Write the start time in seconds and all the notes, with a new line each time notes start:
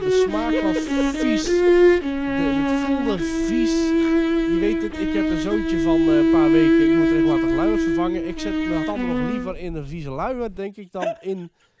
0.00 F#4
0.28 D#4
0.87 C#4
1.14 D#4
1.46 F4
2.01 C#4
3.18 E4
4.92 D#4
5.49 E4
8.36 D#4
8.94 B3